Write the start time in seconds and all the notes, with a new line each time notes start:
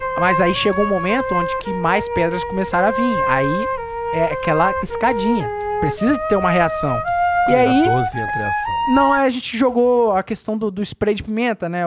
0.00 C5
0.53 C#5
1.08 C5
1.63 A#4
2.71 C5
3.77 A#4
4.29 C5
4.89 A#4
5.39 G#4
5.97 D#5
7.04 F5
7.55 F#5
8.12 G#5
8.64 A#5